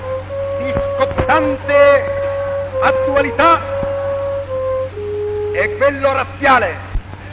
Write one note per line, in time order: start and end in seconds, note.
0.00 0.22 C5
0.26 1.15 C#5
1.15 1.59 C5
1.61 2.71 C#5
2.71 3.16 C5
3.16 3.36 A#4
3.36 3.58 C5
3.59 4.46 C#5
4.46 4.91 C5
4.92 5.82 G#4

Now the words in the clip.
di scottante attualità è quello razziale.